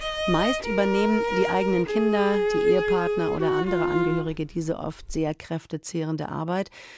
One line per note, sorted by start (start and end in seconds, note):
0.00 0.61 D#5
0.63 1.85 A#4
1.86 3.39 G#4
3.39 3.66 F#4
3.66 4.27 F4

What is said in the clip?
Meist übernehmen die eigenen Kinder, die Ehepartner oder andere Angehörige diese oft sehr kräftezehrende Arbeit.